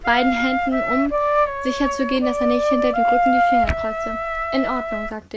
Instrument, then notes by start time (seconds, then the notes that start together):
flute
0.03 F5
0.71 E5
1.10 D5
1.46 C#5
2.21 D5
2.93 F5
3.65 E5